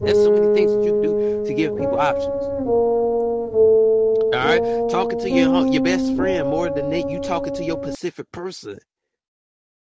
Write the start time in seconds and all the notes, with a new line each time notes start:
0.00 G#3
1.78 C#4
2.65 A#3
3.52 A3
4.43 A#3
5.29 C4
6.18 C#4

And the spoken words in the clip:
There's so many things that you can do to give people options. All right, talking to your your best friend more than Nate, you talking to your specific person.